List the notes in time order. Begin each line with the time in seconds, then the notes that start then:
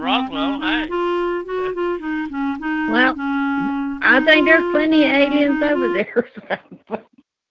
0.00 C4
0.31 C#4
0.57 D#4
0.88 F4
1.45 F#4
1.74 F4
1.99 D#4
2.29 C#4
2.59 D#4
3.14 C#4
4.03 D#4
4.30 F4
4.87 D#4
5.14 C#4
5.44 D#4
5.71 F4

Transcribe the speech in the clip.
Roswell. Hey. Well, I think there's plenty of aliens over there.